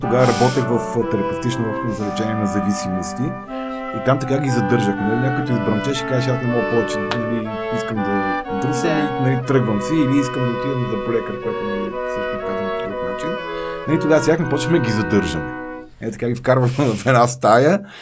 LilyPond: <<
  \new Staff \with { instrumentName = "flute" } { \time 4/4 \tempo 4 = 121 g'4 a'4 b'4 c''4 | d''2. e''4~ | e''8 fis''8 g''4 fis''4 e''4~ | e''4 d''2 e''4 |
g''4 fis''2 dis''4~ | dis''2. cis''4 | dis''4 e''4 dis''4 cis''4~ | cis''4 b'2. | }
  \new Staff \with { instrumentName = "oboe" } { \time 4/4 d'2 g'2~ | g'1~ | g'2 fis'4 b'4 | a'2. cis''4 |
d''4 cis''2 b'4~ | b'2. cis''4 | b'4 cis''4 b'2 | ais'4 fis'2. | }
  \new Staff \with { instrumentName = "clarinet" } { \time 4/4 b4 a4 e'2 | b2. c'4~ | c'4 d'2. | cis'4 fis'2 a'4 |
d'4 cis'2 fis'4~ | fis'1~ | fis'2. gis'4 | fis'8 e'8 dis'2. | }
  \new Staff \with { instrumentName = "bassoon" } { \time 4/4 g4 fis4 e4 c4 | g2. c'4~ | c'4 b4 a4 g4 | a4 d2 a4 |
b4 ais2 b4~ | b2. ais4 | b4 ais4 b4 e4 | fis4 b,2. | }
>>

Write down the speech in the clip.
Тогава работех в терапевтична общност за лечение на зависимости. И там така ги задържахме. Нали, някой като избранчеше и каже, аз не мога повече, нали, искам да друсам Да. и нали, тръгвам си, или искам да отида на зъболекар, което нали, също казвам по друг начин. Нали, тогава сядахме, почваме ги задържаме. Е, така ги вкарвахме в една стая